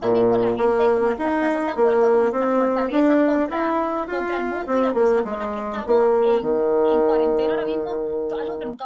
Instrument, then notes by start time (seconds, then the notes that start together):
bassoon
0.02 A#2
0.57 A#3
1.18 D#4
1.76 A#3
2.31 C4
2.90 D4
3.49 E4
4.07 F4
4.66 C4
4.94 A#3
5.24 G#3
5.86 A#3
6.42 D#3